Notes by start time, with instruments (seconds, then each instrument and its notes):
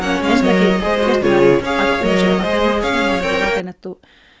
0.00 cello A#3, viola C#4, violin C#5 F#5
0.21 cello G#3, violin F5
0.41 cello F#3, viola A#4, violin D#5
0.80 cello G#3, viola G#4, violin C5
1.01 viola F#4
1.21 cello C#3, viola F4, violin G#4 C#5
1.60 cello C#4, viola G#4, violin C#5 F5
2.02 cello F#3, viola A#4, violin D#5
2.41 cello G#3, viola G#4, violin C5
2.81 cello C#4, violin C#5 F5
3.22 cello C4, viola A#4, violin G5
3.44 cello A#3